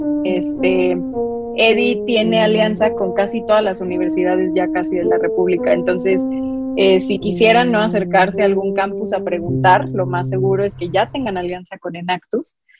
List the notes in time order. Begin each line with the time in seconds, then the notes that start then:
0.00 D4
0.57 C4
1.12 A#3
1.67 G#3
2.22 F3
2.79 A#3
3.89 D#4
5.01 A3
5.57 B3
6.09 C4
7.22 F3
8.31 G3
9.47 C3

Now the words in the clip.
Este, Eddie tiene alianza con casi todas las universidades ya casi de la República. Entonces, eh, si quisieran no acercarse a algún campus a preguntar, lo más seguro es que ya tengan alianza con Enactus.